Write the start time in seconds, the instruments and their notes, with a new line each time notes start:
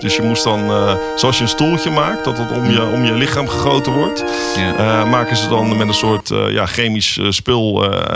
0.00 bassoon D#3, saxophone D#4, clarinet A#4, violin G5
2.75 bassoon D#4
3.47 bassoon D4, saxophone F4, violin A#5
3.81 saxophone D#4
4.14 saxophone F4, violin G#5
4.84 bassoon D#4, saxophone D#4, violin G5
5.52 bassoon G3, violin A#5
5.88 bassoon G#3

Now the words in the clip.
Dus je moest dan, eh, zoals je een stoeltje maakt... dat dat om je, om je lichaam gegoten wordt... Ja. maken ze dan met een soort ja, chemisch spul...